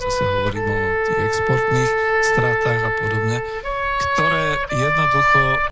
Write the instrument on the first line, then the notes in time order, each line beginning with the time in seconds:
oboe
0.00 B4
0.54 A4
3.63 C#5
4.68 D5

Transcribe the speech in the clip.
zase hovorím o tých exportných stratách a podobne, ktoré jednoducho